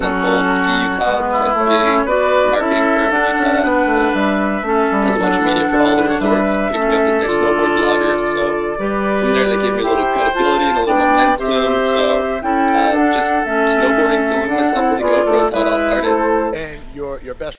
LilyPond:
<<
  \new Staff \with { instrumentName = "flute" } { \time 4/4 \tempo 4 = 116 a'2 b'4 cis''4 | d''4 e''4 fis''2 | e''2 fis''2 | e''2 d''2~ |
d''2. g''4 | a''4 g''4 e''2 | g''4 fis''4 e''2 | fis''4 d''4 e''4 c''4 | }
  \new Staff \with { instrumentName = "oboe" } { \time 4/4 fis'2~ fis'8 e'4. | b'4 a'2 b'4~ | b'4 a'2~ a'8 b'16 cis''16 | b'4 a'2.~ |
a'4 b'2 c''4~ | c''4 d''4 c''2 | a'1~ | a'4 gis'8 a'8 b'4 a'4 | }
  \new Staff \with { instrumentName = "clarinet" } { \time 4/4 cis'2 b4 a8 cis'8 | fis'4 e'4 d'2~ | d'4 cis'4 d'2~ | d'4 cis'4 f'2~ |
f'4 g'2. | f'4 d'4 g'2 | e'4 d'4 cis'2 | d'8 e'8 f'4 e'2 | }
  \new Staff \with { instrumentName = "bassoon" } { \time 4/4 fis2 gis4 a4 | b4 cis'4 d'8 cis'8 b8 a8 | g4 a8 g8 fis8 e8 d4 | g4 a4 d2~ |
d4 g2 e'4 | f'4 b4 c'2 | cis'4 d'4 a2 | d'8 c'8 b8 a8 gis4 a4 | }
>>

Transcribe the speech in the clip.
unfold. Ski Utah is a big marketing firm in Utah that um, does a bunch of media for all the resorts, picked me up as their snowboard blogger. So from there, they gave me a little credibility and a little momentum. So uh, just snowboarding, filming myself with a GoPro is how it all started. And your your best